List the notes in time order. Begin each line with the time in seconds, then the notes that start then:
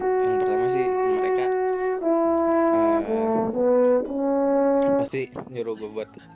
0.00 F#4
2.01 E4
3.03 A3
3.53 B3
4.07 C#4